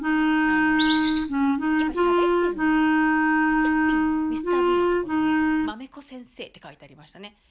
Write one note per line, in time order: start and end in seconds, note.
0.00 1.26 D#4
1.27 1.57 C#4
1.57 1.89 D#4
1.94 2.54 F4
2.54 4.43 D#4
4.43 5.05 F4
5.05 5.68 D#4